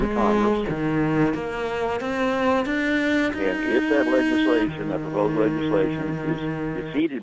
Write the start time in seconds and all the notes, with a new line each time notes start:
0.00 G#3
0.69 D#3
1.33 A#3
2.00 C4
2.65 D4
3.33 D#4
4.67 D#3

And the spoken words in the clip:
the Congress. And if that legislation, that proposed legislation, is defeated